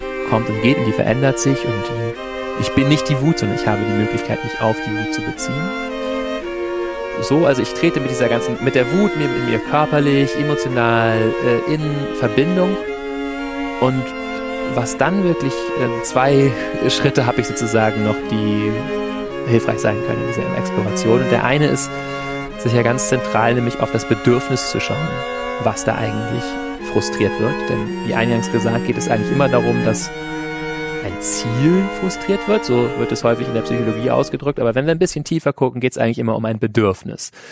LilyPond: <<
  \new Staff \with { instrumentName = "violin" } { \time 4/4 \tempo 4 = 56 c''4 d''4 dis''4 f''4 | g''4 f''8 dis''8 cis''4 dis''4 | f''4 dis''4 cis''4 dis''4 | f''2 cis''4 dis''4 |
f''4 dis''4 cis''4. dis''8 | f''4 dis''4 f''2 | fis''4 gis''4 ais''4 gis''4 | fis''4 f''2 dis''4 | }
  \new Staff \with { instrumentName = "violin" } { \time 4/4 g'8 a'8 ais'4 c''4 ais'4~ | ais'4 c''4 ais'4. a'8 | ais'4. a'8 ais'4 gis'4~ | gis'8 ais'8 c''4 ais'4. gis'8~ |
gis'2. ais'8 c''8 | cis''4 c''4 cis''2~ | cis''4 b'4 ais'4 gis'4 | ais'4 b'4 ais'8 gis'8 g'4 | }
  \new Staff \with { instrumentName = "viola" } { \time 4/4 dis'4 f'4 g'4 f'4 | dis'4 c'4 f'8 fis'4. | f'4 c'8 f'4. dis'4 | cis'4 c'4 f'4 dis'4~ |
dis'8 cis'4 c'8 f'4 fis'4 | gis'1 | cis'4 f'4. dis'4 d'8 | dis'2 d'4 ais4 | }
  \new Staff \with { instrumentName = "cello" } { \time 4/4 c'4 ais4 c'4 d'4 | dis'4 a4 ais4 c'4 | cis'8 dis'8 f'4 ais4 c'4 | cis'4 a4 ais4 c'4 |
cis'4 gis4 cis4 fis4 | cis4 gis4 cis'4 b4 | ais4 gis4 fis4 f4 | dis4 gis4 ais4 dis4 | }
>>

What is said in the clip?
kommt und geht und die verändert sich und die, ich bin nicht die Wut, sondern ich habe die Möglichkeit, mich auf die Wut zu beziehen. so, also ich trete mit dieser ganzen, mit der Wut mir, mit mir körperlich, emotional äh, in Verbindung und äh, was dann wirklich äh, zwei Schritte habe ich sozusagen noch, die hilfreich sein können in dieser Exploration. Und der eine ist sicher ganz zentral, nämlich auf das Bedürfnis zu schauen, was da eigentlich frustriert wird. Denn wie eingangs gesagt, geht es eigentlich immer darum, dass ein Ziel frustriert wird, so wird es häufig in der Psychologie ausgedrückt, aber wenn wir ein bisschen tiefer gucken, geht es eigentlich immer um ein Bedürfnis.